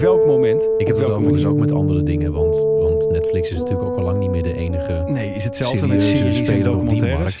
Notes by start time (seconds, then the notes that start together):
0.00 A3
1.18 D3
2.33 A3
3.55 B3
4.68 C#4
5.88 D4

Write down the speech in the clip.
welk moment. Ik heb het overigens manier. ook met andere dingen, want, want Netflix is natuurlijk ook al lang niet meer de enige Nee, is hetzelfde met series en speler op die documentaires.